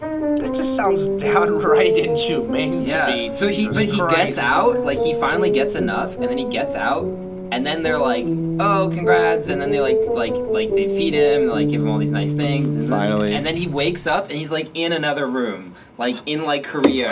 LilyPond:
\new Staff \with { instrumentName = "tuba" } { \time 4/4 \tempo 4 = 146 dis'8 d'8 c'4 g4 gis4 | a4 ais4 c'4 cis'4~ | cis'4 cis2 cis'8 b8 | ais4 gis4 fis4 b4 |
cis'4 fis2 b4 | e2 a4 fis8 gis8 | a8 ais8 b8 a8 g4 a4 | d1 | }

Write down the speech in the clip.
That just sounds downright inhumane yeah to me. so he Jesus but he gets out like he finally gets enough and then he gets out and then they're like oh congrats and then they like like like they feed him and like give him all these nice things and then, Finally. and then he wakes up and he's like in another room like in like korea